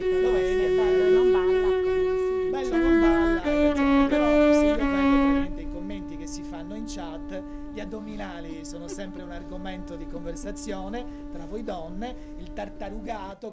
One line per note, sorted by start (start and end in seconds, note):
0.00 2.71 F#4
2.71 3.39 E4
3.44 3.75 D4
3.75 4.09 C#4
4.10 4.78 D4
4.79 5.45 C#4
5.45 13.29 D4